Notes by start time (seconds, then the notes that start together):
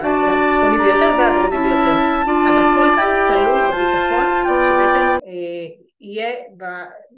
0.00 D4 F#4 D5 A5
0.76 G4 A#5
1.14 F4
1.50 C#4 E4 E5 A5
2.24 D4 F4 D5
2.97 E4 G4 G5
3.34 C5
3.71 F4 A5
4.44 B3 D5 G5